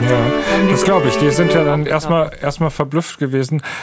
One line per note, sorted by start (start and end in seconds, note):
0.00 0.22 B3
0.00 0.44 D4
0.00 0.43 F#4
0.00 0.89 D5
0.24 0.44 A3
0.43 0.88 G#3
0.43 0.68 E4
0.43 0.88 B4
0.68 0.90 F#4
0.89 1.33 A3
0.89 1.34 G4
0.89 1.77 A4
0.89 1.33 C#5
1.33 1.77 D3
1.33 1.78 F#4
1.33 1.77 D5